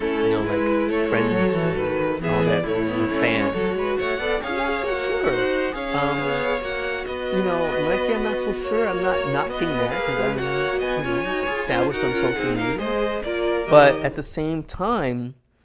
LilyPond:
<<
  \new Staff \with { instrumentName = "violin" } { \time 4/4 \tempo 4 = 136 a'4 b'4 cis''2 | b'4 e''8 d''8 cis''2~ | cis''4 fis''4 f''4 fis''4~ | fis''4 f''2 fis''4 |
dis''2.~ dis''8 cis''8~ | cis''4. dis''4 f''4 fis''8~ | fis''8 gis''2~ gis''8 fis''4~ | fis''8 f''8 dis''4 d''4 dis''4 | }
  \new Staff \with { instrumentName = "violin" } { \time 4/4 e'2 a'2~ | a'4 gis'4 e'2 | a'8 b'8 cis''8 d''8 cis''2 | c''4 cis''2. |
b'2.~ b'8 cis''8~ | cis''4. b'2 cis''8~ | cis''8 dis''8 cis''4. c''8 ais'4 | gis'8 ais'8 c''4 ais'2 | }
  \new Staff \with { instrumentName = "viola" } { \time 4/4 cis'4 e'2 fis'4~ | fis'4 b4 a8 b8 cis'4 | fis'4. a'8 gis'4 fis'4~ | fis'4 gis'2 fis'4~ |
fis'1~ | fis'2~ fis'8 gis'4 fis'8~ | fis'4 f'8 fis'8 gis'8 f'8 fis'8 f'8 | dis'4 gis'4 f'4 g'4 | }
  \new Staff \with { instrumentName = "cello" } { \time 4/4 a4 gis4 a8 gis8 fis8 e8 | dis4 e4 a,4 a8 gis8 | fis8 gis8 a8 b8 cis'4 ais4 | dis'4 cis'4 b4 ais4 |
b2.~ b8 ais8~ | ais4. b4 ais8 gis8 ais8~ | ais8 b8 cis'8 dis'8 f'8 cis'8 dis'8 cis'8 | c'8 ais8 gis4 ais4 dis4 | }
>>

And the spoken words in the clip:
you know, like friends and all that and fans? I'm not so sure. Um, you know, when I say I'm not so sure, I'm not knocking that because I mean I'm you know established on social media, but at the same time,